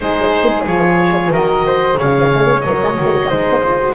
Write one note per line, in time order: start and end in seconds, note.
0.00 0.66 G#3
0.00 0.67 D#4
0.00 1.31 G#4
0.00 0.63 C5
0.66 1.30 F3
0.66 1.32 F4
0.66 1.32 C#5
1.30 1.96 D#3
1.30 1.96 F#4
1.30 1.64 A#4
1.30 1.99 D#5
1.66 1.98 C5
1.96 2.63 C#3
1.96 2.62 G#4
1.96 3.29 C#5
1.96 2.61 F5
2.61 2.98 F#3
2.61 2.96 A#4
2.61 3.92 D#5
2.97 3.31 D#3
2.97 3.29 F#4
3.29 3.93 G#3
3.29 3.62 D#4
3.29 3.93 C5
3.62 3.79 F4
3.79 3.93 F#4